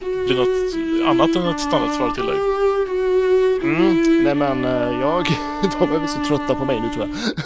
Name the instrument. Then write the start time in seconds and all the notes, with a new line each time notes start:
viola
0.01 F#4
0.72 E4
1.44 D4
2.17 G4
2.86 F#4
3.61 E4
4.34 D4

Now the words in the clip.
blir något annat än ett standardsvar till dig. Mm, nej men eh, jag, de är väl så trötta på mig nu tror jag.